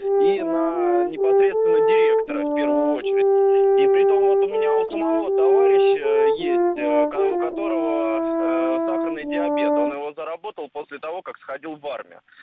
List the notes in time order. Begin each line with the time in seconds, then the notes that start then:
0.00 G4
0.37 E4
0.72 F4
1.16 G4
1.50 A4
2.28 D4
3.01 G4
4.51 A4
4.91 E4
5.24 G4
6.00 A4
6.38 F4
6.75 D4
7.14 G4
7.30 F4
7.51 E4
9.21 D4